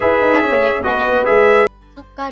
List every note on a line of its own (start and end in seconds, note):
0.00 0.21 E4
0.00 0.83 G#4
0.00 0.41 B4
0.00 0.83 E5
0.21 0.42 D#4
0.41 0.84 C#4
0.41 0.83 C#5
0.83 1.26 B3
0.83 1.25 F#4
0.83 1.67 B4
0.83 1.25 D#5
1.25 1.67 G#3
1.25 1.67 G#4
1.25 1.67 E5